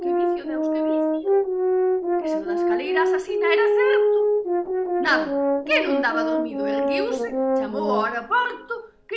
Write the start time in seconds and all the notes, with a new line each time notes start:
0.00 F4
0.44 D#4
1.23 G4
1.43 F#4
2.02 F4
2.21 D#4
2.44 F4
2.82 F#4
3.27 G#4
4.44 F4
4.65 F#4
4.86 F4
5.07 D#4
5.24 C#4
5.65 D#4
5.84 C#4
6.08 D#4
6.48 C#4
7.08 C4
7.16 A#3
7.29 C4
7.69 G#3